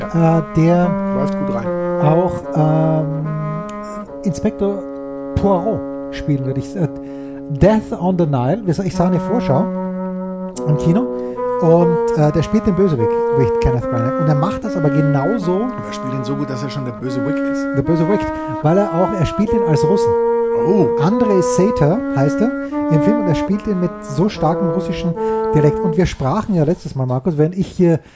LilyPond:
\new Staff \with { instrumentName = "bassoon" } { \time 4/4 \tempo 4 = 74 gis4 g4 f4 cis4 | gis4 cis2.~ | cis2. fis4~ | fis4 b,4 b8 ais8 gis4 |
ais4 c'4 cis'4 gis4~ | gis4 cis'4 dis'4 e'4 | ais2 b4 cis'4 | d'4 gis4 e4 a4 | }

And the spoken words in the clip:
Äh, der Läuft gut rein. auch ähm, Inspektor Poirot spielen wird. Ich, äh, Death on the Nile, ich sah eine Vorschau im Kino und äh, der spielt den Bösewicht, Kenneth Branagh. Und er macht das aber genauso, Aber er spielt ihn so gut, dass er schon der böse Wick ist. der Bösewicht, weil er auch, er spielt ihn als Russen. Oh, Andrei Sater heißt er im Film und er spielt ihn mit so starkem russischen Dialekt. Und wir sprachen ja letztes Mal, Markus, während ich hier